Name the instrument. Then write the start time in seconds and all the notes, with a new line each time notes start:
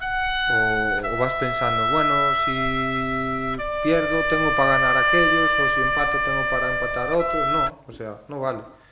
oboe
0.00 F#5
1.02 E5
3.58 D5
7.19 E5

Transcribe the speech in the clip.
o, vas pensando, bueno, si pierdo tengo para ganar aquellos, o si empato tengo para empatar otros. No, o sea, no vale.